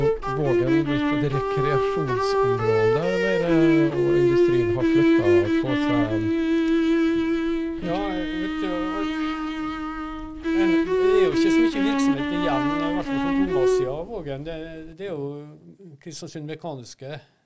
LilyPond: \new Staff \with { instrumentName = "viola" } { \time 4/4 \tempo 4 = 138 a'8 g'8 f'8 e'8 d'4 g'4~ | g'8. fis'16 g'4 a'4 ais'4 | e'4 f'2 e'4 | f'8 e'8 d'4 e'2~ |
e'2 dis'2~ | dis'1 | e'4 fis'4 e'4 cis'4 | d'2 cis'4 fis'4 | }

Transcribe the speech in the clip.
Vågen blitt et rekreasjonsområde mer, og industrien har flytta på seg Ja, vet du en, det er jo ikke så mye virksomhet igjen, i hvert fall for Gomasida av Vågen. Det, det, er jo Kristiansund Mekaniske.